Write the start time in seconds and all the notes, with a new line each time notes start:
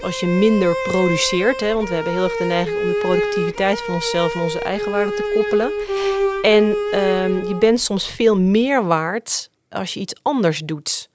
0.00 C5
1.80 A#4
2.65 G#4
3.54 A#4
4.72 G#4
5.87 G4
6.49 G#4